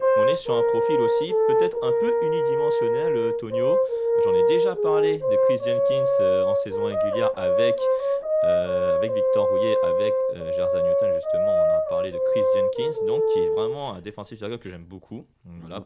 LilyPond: \new Staff \with { instrumentName = "horn" } { \time 4/4 \tempo 4 = 139 c''4 ais'2 a'4 | ais'1 | c''4 ais'2 gis'4 | c''4 cis''2~ cis''8 ais'8 |
dis''8 c''8 cis''4 c''8 cis''8 dis''4 | cis''4 c''2. | cis''2 dis''4. cis''8 | c''4. ais'8 a'2 | }